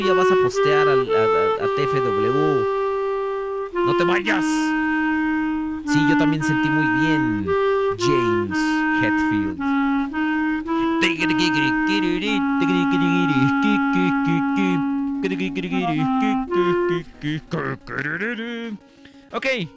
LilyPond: \new Staff \with { instrumentName = "clarinet" } { \time 4/4 \tempo 4 = 113 fis'4 g'4 a'4 g'4~ | g'2. f'4 | dis'2. d'4 | dis'2 g'4 f'4 |
dis'2 cis'4 dis'4 | e'4 dis'2 cis'4~ | cis'1~ | cis'4. c'16 ais16 c'4 f'4 | }